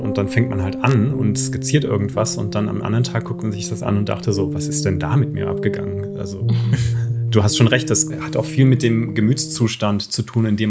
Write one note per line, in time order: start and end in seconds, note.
0.00 1.07 C4
1.08 2.13 C3
2.13 4.27 F3
4.30 5.35 D3
5.35 6.39 G3
6.39 7.46 A#2
7.46 9.60 D#3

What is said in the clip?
und dann fängt man halt an und skizziert irgendwas und dann am anderen Tag guckt man sich das an und dachte so, was ist denn da mit mir abgegangen? Also du hast schon recht, das hat auch viel mit dem Gemütszustand zu tun, in dem